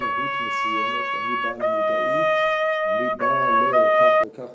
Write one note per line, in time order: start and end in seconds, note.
0.00 1.57 C#5
1.60 3.19 D#5
3.19 3.72 C#5
3.72 4.24 D#5